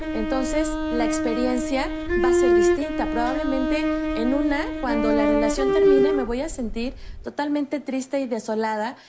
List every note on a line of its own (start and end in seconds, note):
0.00 2.08 D#4
2.08 2.78 F4
2.79 4.86 D#4
4.86 5.56 D4
5.56 6.26 G4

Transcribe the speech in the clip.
Entonces, la experiencia va a ser distinta. Probablemente en una, cuando la relación termine, me voy a sentir totalmente triste y desolada.